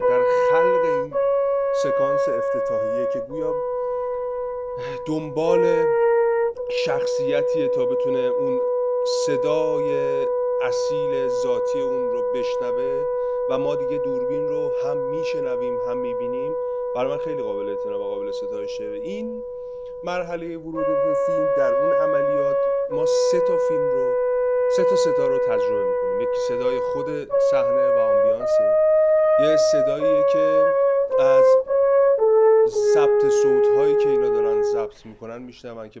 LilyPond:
\new Staff \with { instrumentName = "horn" } { \time 4/4 \tempo 4 = 55 b'4 cis''2 b'4~ | b'4 ais'4 b'2~ | b'1~ | b'1~ |
b'2. cis''4~ | cis''4 b'2.~ | b'4 cis''4 dis''4. cis''8~ | cis''8 c''8 cis''8 a'8 gis'2 | }